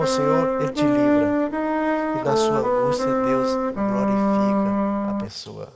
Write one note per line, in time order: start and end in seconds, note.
0.00 0.71 C4
0.75 1.50 D4
1.51 2.26 D#4
2.26 2.62 A3
2.62 2.97 B3
2.97 3.72 C4
3.75 5.25 G3